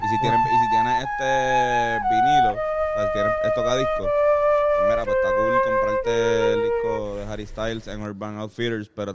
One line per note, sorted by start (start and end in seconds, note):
0.00 1.01 A5
1.03 2.02 G#5
2.02 2.52 F#5
2.53 4.02 D#5
4.02 5.03 D5
5.05 6.03 C5
6.03 7.04 A#4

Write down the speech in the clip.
Y si tienes, y si tienes este vinilo, o sea, si tienes el tocadiscos, pues mira, pues está cool comprarte el disco de Harry Styles en Urban Outfitters, pero